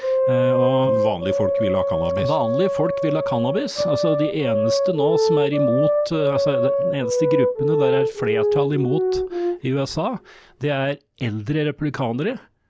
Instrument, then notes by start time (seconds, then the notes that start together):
horn
0.00 C5
1.18 C#5
3.75 D5
4.38 C#5
4.94 A4
5.51 D5
6.11 C#5
7.00 B4
7.55 A4
8.15 G#4
8.71 F#4
9.30 F4